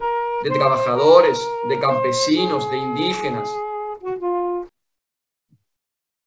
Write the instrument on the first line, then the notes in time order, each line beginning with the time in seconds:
saxophone
0.00 A#4
0.48 C5
0.92 A#4
1.86 C5
2.33 G#4
4.00 F#4
4.18 F4